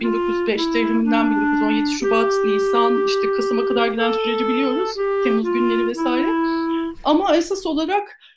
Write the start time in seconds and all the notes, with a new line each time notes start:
0.00 F4
0.55 E4
1.03 D4
2.00 G4
3.96 A4
4.94 G4
5.41 F4
5.94 E4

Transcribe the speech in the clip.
1905 devriminden 1917 Şubat, Nisan, işte Kasım'a kadar giden süreci biliyoruz. Temmuz günleri vesaire. Ama esas olarak